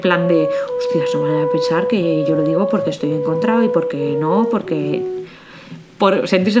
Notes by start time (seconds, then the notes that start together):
0.00 C#5
0.66 B4
1.98 C#5
2.99 B4
3.96 A#4
4.62 F#4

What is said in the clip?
plan de, hostias, no van a pensar que yo lo digo porque estoy en contra y porque no, porque... por sentirse